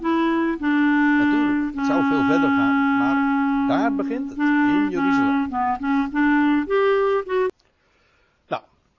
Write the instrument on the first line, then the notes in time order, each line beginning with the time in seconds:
clarinet
0.00 E4
0.59 D4
1.73 C#4
4.36 D4
4.92 C#4
5.49 B3
5.78 C#4
6.12 D4
6.66 G4
7.26 F#4